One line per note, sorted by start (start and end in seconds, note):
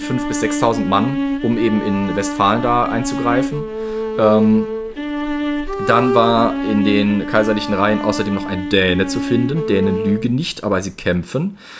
0.00 0.71 D4
0.71 1.40 C#4
1.40 2.81 D4
2.84 3.51 C#4
3.51 4.93 A3
4.96 5.66 D4
5.67 6.34 G4
6.34 7.05 C#4
7.07 8.83 D4
8.86 9.54 C#4
9.54 10.24 A3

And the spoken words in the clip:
5.000 bis 6.000 Mann, um eben in Westfalen da einzugreifen. Ähm, Dann war in den kaiserlichen Reihen außerdem noch ein Däne zu finden. Dänen lügen nicht, aber sie kämpfen.